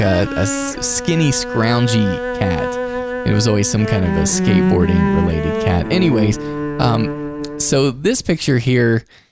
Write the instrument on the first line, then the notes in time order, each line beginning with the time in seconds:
cello
0.00 D#4
0.24 C#4
0.74 B3
3.78 A3
4.02 G3
4.32 F#3
4.79 G3
5.30 A3
5.81 A2
6.31 D3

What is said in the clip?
a, a skinny, scroungy cat. It was always some kind of a skateboarding related cat. Anyways, um, so this picture here